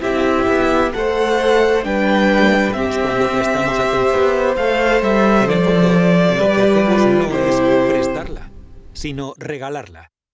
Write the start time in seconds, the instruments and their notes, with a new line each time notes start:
0.00 cello C4, viola E4, violin G4 E5
0.47 cello B3
0.93 cello A3, viola A4, violin C5 F#5
1.83 cello G3, viola D4, violin B4 G5
2.73 cello C4, viola C4, violin G4 E5
3.65 viola G4, violin C5
4.11 cello B3
4.56 cello A3, viola A4, violin F5
5.02 cello G3, violin E5
5.46 cello F3, violin D5
6.37 cello G3, viola G4, violin B4
6.86 viola F4
7.28 cello C3, viola E4, violin G4 C5